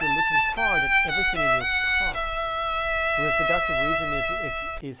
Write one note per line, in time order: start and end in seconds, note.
0.00 0.53 A5
0.56 1.08 G5
1.08 1.35 F#5
1.35 1.60 E5
1.60 2.13 F#5
2.14 4.79 E5